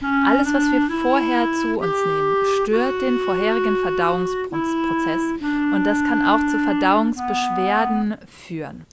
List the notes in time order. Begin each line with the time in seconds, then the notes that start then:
0.01 C#4
0.44 D4
0.88 E4
1.79 G4
2.69 F#4
4.49 E4
5.39 D4
7.14 B3